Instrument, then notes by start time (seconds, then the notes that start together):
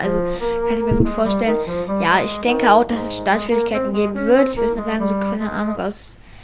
bassoon
0.02 F3
0.39 A#3
1.03 G#3
1.23 G3
1.45 D#3
1.66 F3
1.86 G3
2.07 G#3
2.44 D#3
2.90 G#2
3.31 G#3
3.49 A#3
3.73 C4
3.92 G#3
4.14 C#4
4.35 C4
4.55 A#3
4.76 G#3
4.98 G3
5.37 G#3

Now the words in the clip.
Also kann ich mir gut vorstellen. Ja, ich denke auch, dass es Startschwierigkeiten geben wird. Ich würde mal sagen, so keine Ahnung, aus